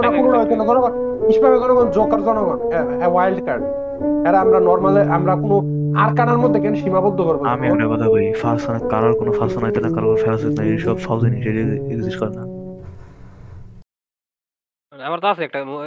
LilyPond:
\new Staff \with { instrumentName = "tuba" } { \time 4/4 \tempo 4 = 150 d'4. cis'8 b4 a4 | b8 cis'8 d'8 cis'8 b8 ais8 b4~ | b4 cis'4 d'4 a4 | d1 |
d'4 cis'2 d'4 | a4 d'8 cis'8 b8 a8 gis8 fis8 | gis8 e8 a4 d8 e8 fis4 | b,4 cis4 fis2 | }